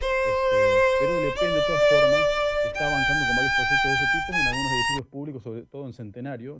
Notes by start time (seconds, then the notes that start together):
0.01 C5
1.36 D5
2.74 G5
4.31 G#5
4.52 A#5